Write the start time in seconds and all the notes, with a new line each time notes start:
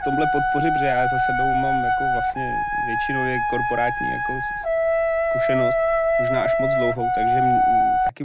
0.00 F#5
2.33 G#5
4.63 E5
6.96 F#5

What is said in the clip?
tomhle podpořit, protože já za sebou mám jako vlastně většinově korporátní jako zkušenost možná až moc dlouhou, takže taky